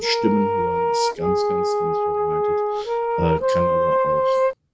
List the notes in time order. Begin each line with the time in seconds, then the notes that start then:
0.00 A#4
1.15 G#4
2.84 A#4
3.40 C5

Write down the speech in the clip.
Stimmen hören ist ganz, ganz, ganz verbreitet. Äh, kann aber auch